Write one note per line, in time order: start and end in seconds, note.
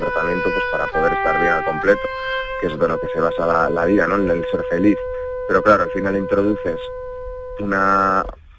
0.00 0.92 B4
0.92 1.84 G4
1.87 2.77 C5
2.77 8.30 B4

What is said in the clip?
tratamiento pues para poder estar bien al completo, que es de lo que se basa la, la vida, ¿no? En el ser feliz. Pero claro, al final introduces una,